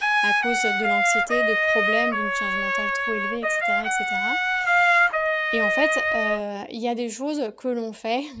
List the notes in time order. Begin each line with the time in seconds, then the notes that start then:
0.00 G#5
0.42 F#5
0.84 F5
1.29 D#5
2.11 C#5
3.42 D#5
3.61 F5
3.84 F#5
4.66 F5
5.12 D#5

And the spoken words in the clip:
à cause de l'anxiété, de problèmes, d'une charge mentale trop élevée, etc., etc. Et en fait, euh, il y a des choses que l'on fait